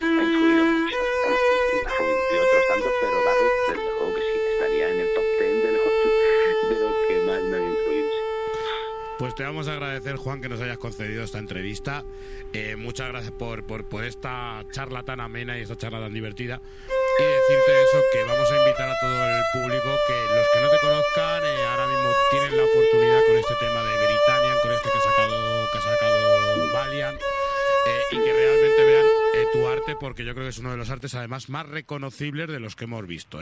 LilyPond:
\new Staff \with { instrumentName = "violin" } { \time 4/4 \tempo 4 = 64 e'4 b'4 c''4 b'4 | a'1~ | a'2 g'2~ | g'1~ |
g'2 c''4. d''8 | e''4 d''2 cis''4 | a'4 d''4. cis''8 d''4~ | d''4 cis''4 a'2 | }